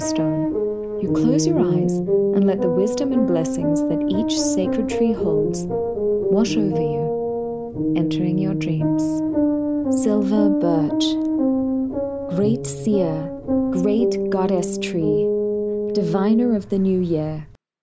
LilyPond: \new Staff \with { instrumentName = "tuba" } { \time 4/4 \tempo 4 = 116 dis'4 gis4 dis4 f4 | g4 b4 c'4 d'4 | dis'8 d'8 c'8 ais8 gis8 f8 ais8 gis8 | g8 dis8 ais2 dis4~ |
dis4 dis'4 d'4 c'4 | d'4 dis'4 c'4 cis'4 | cis4 cis'4 c'4 g4~ | g4 gis2. | }